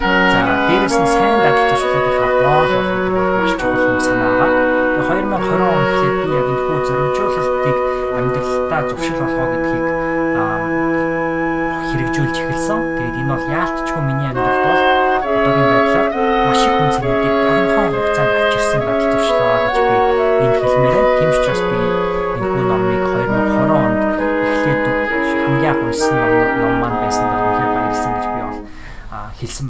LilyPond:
<<
  \new Staff \with { instrumentName = "flute" } { \time 4/4 \tempo 4 = 67 fis''4 f''4 dis''4 cis''4 | b'2 cis''4 dis''4~ | dis''2 gis''2~ | gis''1 |
fis''4 e''4 fis''4 e''4 | dis''4 e''4 fis''8 e''8 dis''4 | cis''2 dis''4 b'4 | ais'2 gis'2 | }
  \new Staff \with { instrumentName = "oboe" } { \time 4/4 ais'8 b'8 cis''4. b'4 ais'8 | fis'2 ais'4 b'4~ | b'1~ | b'1 |
c''4 cis''4 dis''4 cis''4 | c''4 cis''2 b'4~ | b'4 ais'2 gis'4~ | gis'4 g'4 dis'2 | }
  \new Staff \with { instrumentName = "clarinet" } { \time 4/4 cis'4. fis'2~ fis'16 e'16 | dis'2 fis'2~ | fis'2 e'2~ | e'1 |
fis'4 gis'4 a'4 gis'4~ | gis'2 fis'2 | gis'4 fis'4 dis'2 | e'4 dis'8 cis'8 b2 | }
  \new Staff \with { instrumentName = "bassoon" } { \time 4/4 fis8 gis8 ais4 b4 fis4 | b,2 fis4 b4~ | b4 b,4 e2~ | e2. e'4 |
dis'4 cis'4 c'4 cis'4 | gis4 cis'8 b8 ais4 b4 | f4 fis4 g4 gis4 | cis4 dis4 gis,2 | }
>>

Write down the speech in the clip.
За дээрэс нь сайн дадал зуршлуудынхаа боол бол гэдэг бол маш чухал юм санаа байгаа. Тэгээ 2020 он эхлээд би яг энэ хүү зоригжуулалтыг амьдралдаа зуршил болгоо гэдгийг хэрэгжүүлж эхэлсэн. Тэгээд энэ бол яалтчгүй миний амьдралд бол одоогийн байдлаар маш их хүн цэнүүдийг богинохон хугацаанд авчирсан дадал зуршил байгаа гэж би энд хэлмээр байна. Тийм ч учраас би энэ хүү номыг 2020 онд эхлээд хамгийн анх уншсан ном ном маань байсан даа үнэхээр баярлсан гэж би бол хэлсэн